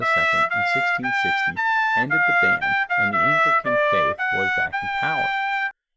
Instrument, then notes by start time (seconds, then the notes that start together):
trumpet
0.00 E5
0.50 F5
1.02 G5
1.55 A5
2.09 F5
2.60 G5
2.89 F5
3.11 E5
3.64 D5
4.18 F#5
4.71 G5